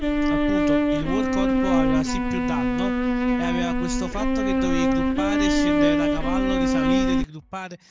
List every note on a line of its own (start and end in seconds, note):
0.00 1.03 D4
1.04 2.05 C4
2.05 4.12 B3
4.17 5.15 C4
5.15 6.19 D4
6.21 7.24 C4